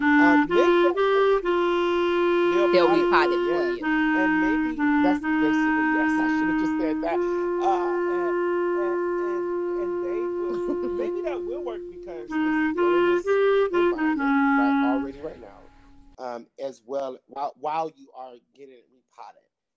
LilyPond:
\new Staff \with { instrumentName = "clarinet" } { \time 4/4 \tempo 4 = 127 d'4 f'4 g'4 f'4~ | f'1 | dis'2 d'4 dis'4~ | dis'2. f'4~ |
f'1~ | f'1~ | f'2 dis'4 f'4 | g'4 f'8 dis'8 cis'2 | }